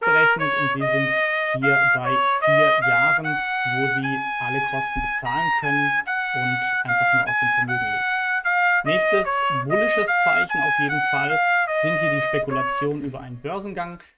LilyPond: \new Staff \with { instrumentName = "trumpet" } { \time 4/4 \tempo 4 = 149 ais'4 cis''4 dis''2 | f''4 cis''4 dis''4 f''4 | fis''2 gis''2~ | gis''4 ais''4 gis''4 fis''4~ |
fis''4 f''4 gis''4 fis''4~ | fis''4 f''4 dis''4 cis''4 | dis''4 f''4 gis''4 fis''4 | f''4 dis''2 cis''4 | }